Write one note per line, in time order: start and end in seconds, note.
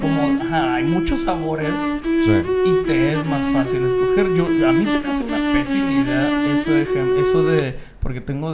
0.00 0.39 C#4
0.39 1.60 E4
1.60 2.00 D4
2.04 2.44 E4
2.44 2.84 F#4
2.84 3.13 E4
3.13 3.23 D4
3.24 3.65 C#4
3.65 4.45 F#4
4.45 4.84 E4
4.84 5.02 D4
5.02 5.22 C#4
5.28 5.65 D4
5.65 6.04 C#4
6.04 6.65 D4
6.65 6.84 E4
6.84 7.62 F#4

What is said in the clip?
como, ajá, hay muchos sabores Sí. y te es más fácil escoger. Yo, a mí se me hace una pésima idea eso de, eso de, porque tengo